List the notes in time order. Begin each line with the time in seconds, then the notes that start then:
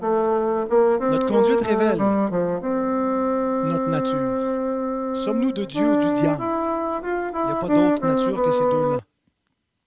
0.00 A3
0.69 A#3
0.99 C4
1.31 A#3
1.62 A3
1.97 G3
2.30 F3
2.60 C4
5.74 D4
6.38 E4
7.02 F4
7.32 E4
7.67 D4
8.00 C4
8.34 B3